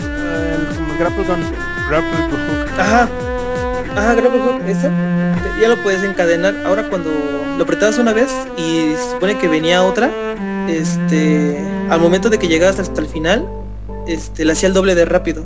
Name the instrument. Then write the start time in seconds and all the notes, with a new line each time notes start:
cello
0.00 D4
0.75 E4
1.56 F4
1.93 E4
2.30 D4
2.69 C4
3.07 B3
3.87 C4
4.60 F3
5.39 F4
6.14 D4
6.94 C#4
7.67 D4
8.10 C4
8.47 B3
9.21 C4
9.60 B3
9.98 A3
10.37 G3
10.78 F3
11.54 G3
12.30 C3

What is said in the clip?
el, como el grapple gun. Grapple Hook. Ajá. Ajá, Grapple Hook, eso. Ya lo puedes encadenar. Ahora cuando lo apretabas una vez y se supone que venía otra, este, al momento de que llegabas hasta el final, este, le hacía el doble de rápido.